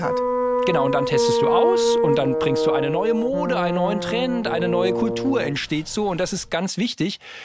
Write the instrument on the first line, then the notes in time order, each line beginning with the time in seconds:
bassoon
0.00 B3
1.10 A#3
2.18 D#3
3.31 F3
4.42 A#2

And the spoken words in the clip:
hat. Genau, und dann testest du aus und dann bringst du eine neue Mode, einen neuen Trend, eine neue Kultur entsteht so und das ist ganz wichtig.